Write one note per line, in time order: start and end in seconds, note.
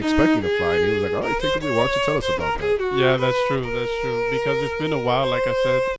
0.01 0.41 D#4
0.41 1.21 G#4
1.22 1.40 A#4
1.40 1.60 C5
1.60 2.20 C#5
2.21 2.38 C5
2.38 2.58 A#4
2.61 2.79 G#4
2.79 3.18 F#4
3.18 3.58 B4
3.63 5.21 A#4
5.21 5.96 C5